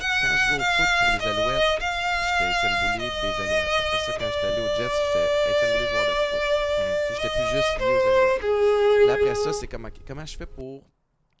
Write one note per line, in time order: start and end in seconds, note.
0.00 0.58 F#5
0.58 1.18 F5
1.19 1.79 D#5
1.80 2.98 F5
2.98 4.18 D#5
4.19 7.18 D5
7.18 7.78 D#5
7.79 8.39 C5
8.41 9.61 G#4